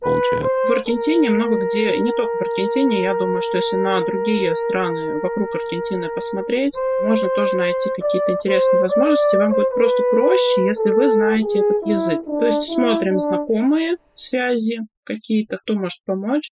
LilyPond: \new Staff \with { instrumentName = "horn" } { \time 4/4 \tempo 4 = 142 b'4 c''4 ais'2~ | ais'1~ | ais'1~ | ais'1 |
c''2. d''4 | c''4 d''4. c''8 b'4~ | b'4. a'4. gis'4 | e'4 d'4 e'4 d'4 | }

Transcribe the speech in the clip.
получают. В Аргентине много где, не только в Аргентине, я думаю, что если на другие страны вокруг Аргентины посмотреть, можно тоже найти какие-то интересные возможности. Вам будет просто проще, если вы знаете этот язык. То есть смотрим знакомые связи какие-то, кто может помочь.